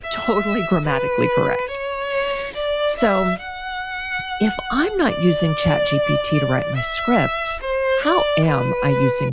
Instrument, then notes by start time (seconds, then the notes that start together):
violin
0.03 E5
0.85 B4
1.67 C#5
2.54 D5
2.97 E5
3.38 F#5
5.07 D5
6.75 E5
7.61 C5
8.02 D5
8.45 B4